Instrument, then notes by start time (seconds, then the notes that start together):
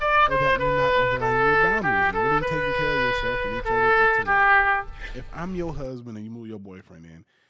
oboe
0.00 D5
0.29 C5
0.58 B4
1.20 A4
1.82 G4
2.13 A4
2.41 B4
3.64 A4
4.25 G4